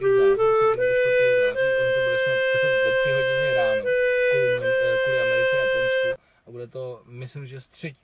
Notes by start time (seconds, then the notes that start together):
0.00 G4
0.36 A4
0.77 B4
1.54 C5
3.83 B4
4.60 C5